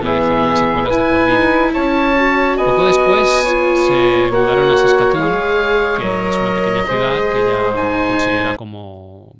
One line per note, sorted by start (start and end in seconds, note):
0.00 0.86 E3
0.00 0.86 B3
0.00 0.84 G#4
0.00 0.89 E5
0.84 1.29 E4
0.84 1.70 B4
0.84 1.73 G#5
0.90 2.16 E4
1.29 1.71 D#4
1.73 2.57 C#4
1.73 2.57 C#5
1.73 2.57 A5
2.16 3.44 F#4
2.57 4.29 B3
2.57 3.43 D#5
2.57 4.28 G#5
3.43 4.32 F4
3.43 6.86 C#5
4.30 5.16 A#3
4.30 5.17 F#4
4.30 5.14 F#5
5.14 6.02 G#3
5.14 6.01 G#4
5.14 5.99 F5
5.99 6.87 F#3
5.99 6.86 A#4
5.99 7.71 D#5
6.86 7.75 G#3
6.86 7.73 G#4
6.86 8.57 C5
7.73 8.57 G#2
7.73 8.57 D#4
7.73 8.57 G#5